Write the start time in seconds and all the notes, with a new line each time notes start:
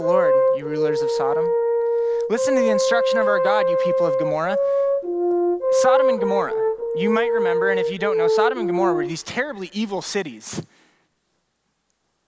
0.00 C5
0.61 A#4
2.34 C5
4.43 C#5
5.03 F4
5.60 C5
6.17 A#4
6.47 A4
6.78 A#4
7.98 A4
8.55 F4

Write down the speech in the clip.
Lord, you rulers of Sodom. Listen to the instruction of our God, you people of Gomorrah. Sodom and Gomorrah, you might remember, and if you don't know, Sodom and Gomorrah were these terribly evil cities.